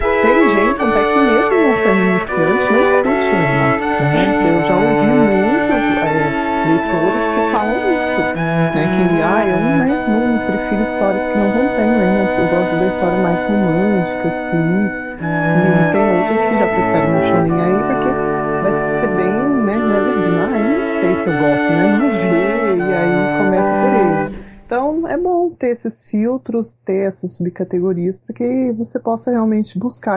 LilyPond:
<<
  \new Staff \with { instrumentName = "trumpet" } { \time 4/4 \tempo 4 = 79 e''4 fis''4 e''4 d''4 | e''4 fis''2~ fis''8 g''8 | a''2 fis''4 gis''4~ | gis''4 fis''2.~ |
fis''1 | gis''4 e''2 d''4~ | d''2. e''4 | fis''4 e''4 fis''4 b'4 | }
  \new Staff \with { instrumentName = "flute" } { \time 4/4 b'8 cis''8 d''4 cis''4 b'4 | a'1~ | a'4 cis''4 b'2~ | b'1~ |
b'1~ | b'4 a'4. g'8 fis'4~ | fis'2 a'2~ | a'2. g'4 | }
  \new Staff \with { instrumentName = "horn" } { \time 4/4 gis'4 a'2 fis'8 g'8 | fis'8 e'8 d'2. | e'2 dis'4 e'4~ | e'4 dis'2.~ |
dis'1 | d'4. b8 cis'4 a4~ | a2 fis'4 e'4 | d'4 cis'4 d'2 | }
  \new Staff \with { instrumentName = "cello" } { \time 4/4 e'4 d'4 a4 b4 | cis'4 d'4 d4 d'4 | cis'4 a4 b4 e8 fis8 | gis8 e8 b2.~ |
b1 | e4 a4 a,4 d4~ | d2 d'4 cis'4 | d'4 a4 d4 g4 | }
>>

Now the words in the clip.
Tem gente até que mesmo não sendo iniciante não curte Lemon, né? Uhum. Eu já ouvi muitos é, leitores que falam isso, né? Que, ah, eu, né, não prefiro histórias que não contêm Lemon, eu gosto da história mais romântica, assim. E tem outros que já preferem o shonen aí porque vai ser bem, né, levezinho. Ah, eu não sei se eu gosto, né? Vou ver, e aí começa por ele. Então é bom ter esses filtros, ter essas subcategorias, para que você possa realmente buscar